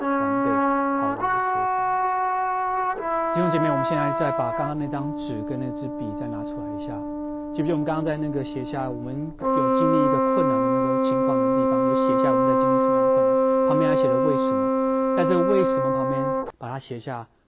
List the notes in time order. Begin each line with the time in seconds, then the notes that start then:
0.00 C#4
1.20 F#4
2.97 E4
4.72 D4
9.40 C4